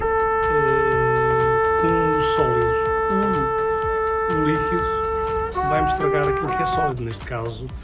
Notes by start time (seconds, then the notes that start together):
0.00 A4
5.54 F#4
5.99 G4
6.47 F#4